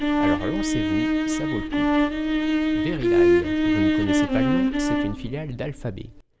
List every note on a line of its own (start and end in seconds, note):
0.00 0.39 D4
0.39 1.69 D#4
1.71 2.10 D4
2.10 2.96 D#4
3.02 3.44 F4
3.44 4.07 D#4
4.07 4.27 D4
4.27 4.70 C4
4.72 5.15 D4